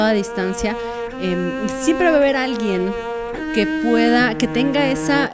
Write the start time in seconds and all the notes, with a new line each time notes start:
0.00 A#3
1.11 C4
2.22 A#3
3.37 D#4
4.19 D#3